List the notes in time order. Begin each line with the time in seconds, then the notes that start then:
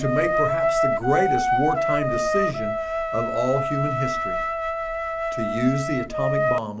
0.00 D#5
0.48 E5
1.01 F#5
1.75 E5
1.99 D#5
2.52 E5
6.09 D#5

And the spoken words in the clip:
to make perhaps the greatest wartime decision of all human history to use the atomic bomb